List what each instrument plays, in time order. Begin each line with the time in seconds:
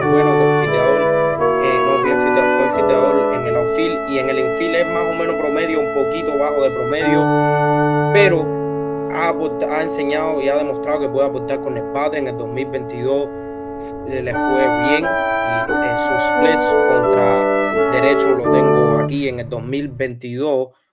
0.00 tuba D3, trombone F#4, horn A4, trumpet D5
0.64 tuba G#3, trombone E4, horn B4
1.37 tuba A#3, horn F#4, trumpet C#5
2.03 tuba B3, trombone D4, trumpet B4
2.70 tuba G#3, horn B4, trumpet E5
3.42 tuba A3, trombone C#4, horn A4
6.99 tuba D3, trombone D4, trumpet F#5
8.31 tuba A3, trombone C#4, trumpet E5
14.31 tuba D4, trombone D4, trumpet F#5
14.98 tuba C#4, trombone E4, trumpet G5
15.67 tuba D4, trombone D4, trumpet F#5
16.04 tuba C#4
16.35 tuba B3, horn B4
16.68 tuba A3
17.02 tuba G3, trumpet E5
17.71 tuba A3, trombone C#4, horn A4
18.08 horn G4
18.42 tuba D3, trombone A3, horn F#4, trumpet D5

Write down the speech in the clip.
es bueno, fiteador, eh, no es bien fue fiteador en el outfield y en el infield es más o menos promedio, un poquito bajo de promedio, pero ha, ha enseñado y ha demostrado que puede aportar con el bate. En el 2022 le fue bien y en sus splits contra derecho lo tengo aquí. En el 2022